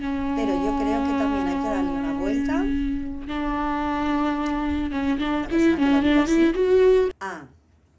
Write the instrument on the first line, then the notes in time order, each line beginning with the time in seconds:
viola
0.00 C#4
3.27 D4
4.90 C#4
5.18 D4
5.51 E4
5.77 C#4
6.02 D4
6.26 E4
6.54 F#4